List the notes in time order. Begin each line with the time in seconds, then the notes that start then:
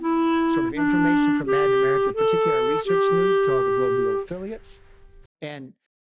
0.00 E4
0.73 D4
1.44 G4
2.13 A4
2.85 G4